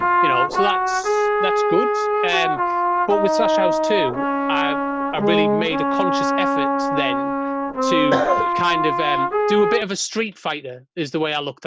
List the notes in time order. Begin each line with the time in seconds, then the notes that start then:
0.00 F4
0.54 F#4
1.04 G#4
2.32 F#4
2.58 F4
3.09 D#4
4.13 C#4
5.18 G#3
5.69 C#4
7.74 C4
8.27 F4
9.31 G#4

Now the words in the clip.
you know, so that's that's good. Um, but with Slash House Two, I I really made a conscious effort then to kind of um, do a bit of a street fighter is the way I looked